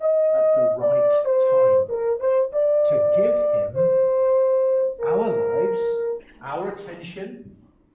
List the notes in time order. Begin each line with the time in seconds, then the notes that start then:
0.00 D#5
0.80 D5
1.24 C5
1.89 A#4
2.20 C5
2.52 D5
3.74 C5
4.99 A#4